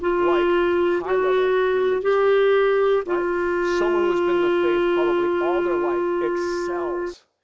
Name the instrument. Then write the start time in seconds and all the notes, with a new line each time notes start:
clarinet
0.00 F4
1.04 F#4
2.01 G4
3.05 F4